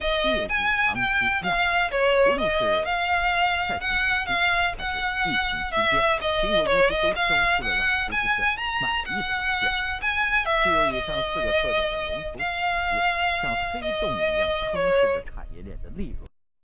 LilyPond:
\new Staff \with { instrumentName = "violin" } { \time 4/4 \tempo 4 = 126 dis''4 gis''4 g''4 f''4 | cis''4 dis''4 f''2 | fis''4 f''4 fis''2 | e''4 dis''4 cis''8 dis''8 f''4 |
fis''4 gis''4 ais''4 fis''4~ | fis''4 gis''4 e''4 dis''4~ | dis''2 f''2~ | f''4 dis''2 cis''4 | }